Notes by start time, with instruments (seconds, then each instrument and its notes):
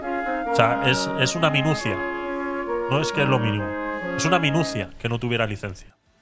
0.00 bassoon C#4, clarinet F4, oboe G#4, flute F5
0.23 bassoon C4, clarinet D#4
0.44 bassoon A#3, clarinet C#4, oboe A#4
0.71 bassoon G#3
0.89 bassoon F#3, flute D#5
1.33 bassoon G#3, clarinet C4, oboe G#4
1.78 bassoon C#3, clarinet F4, flute C#5
2.22 bassoon C#4
2.66 bassoon A#3, oboe A#4
3.12 bassoon G3, clarinet D#4
3.57 bassoon G#3, oboe G#4, flute C5
3.99 bassoon F3, clarinet C#4, flute C#5
4.22 bassoon C#3
4.42 bassoon G#2, flute D#5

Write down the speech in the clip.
O sea, es, es una minucia. No es que es lo mínimo. Es una minucia que no tuviera licencia.